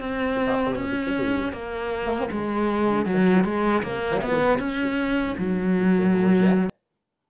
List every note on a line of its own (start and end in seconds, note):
0.00 0.75 C4
0.75 1.52 C#4
1.52 2.29 A#3
2.31 3.05 G#3
3.05 3.44 F#3
3.44 3.82 G#3
3.83 4.21 A#3
4.21 4.58 B3
4.58 5.35 C#4
5.38 6.70 F#3